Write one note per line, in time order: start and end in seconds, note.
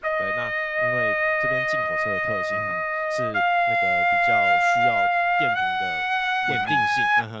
0.03 3.33 D#5
3.33 5.55 F5
5.55 6.66 F#5
6.66 7.22 G#5